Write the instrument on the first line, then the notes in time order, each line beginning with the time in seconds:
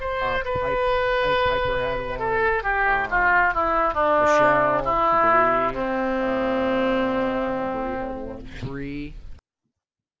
oboe
0.00 C5
0.44 B4
2.19 A4
2.63 G4
3.10 F4
3.53 E4
3.94 D4
4.84 E4
5.73 C4